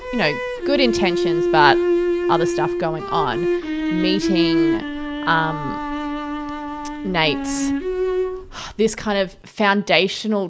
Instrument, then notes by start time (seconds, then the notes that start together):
viola
0.00 B4
0.59 F4
2.98 G4
3.32 F4
3.62 D#4
4.20 E4
4.80 D4
7.24 C#4
7.81 F#4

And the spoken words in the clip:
you know, good intentions, but other stuff going on, meeting um, Nate's this kind of foundational